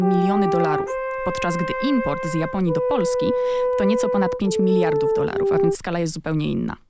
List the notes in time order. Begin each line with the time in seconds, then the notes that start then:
0.00 G4
0.86 C5
2.66 B4
4.43 A4
5.31 G4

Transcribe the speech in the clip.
miliony dolarów podczas gdy import z Japonii do Polski to nieco ponad 5 miliardów dolarów, a więc skala jest zupełnie inna.